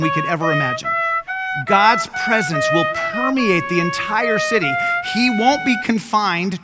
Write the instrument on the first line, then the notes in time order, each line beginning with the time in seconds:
trumpet
0.00 C#5
0.40 D#5
0.83 E5
1.26 F#5
1.66 E5
2.12 F#5
2.52 D#5
2.94 E5
3.12 D#5
3.37 C#5
4.18 D#5
4.61 F5
5.02 F#5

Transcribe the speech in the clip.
we could ever imagine. God's presence will permeate the entire city. He won't be confined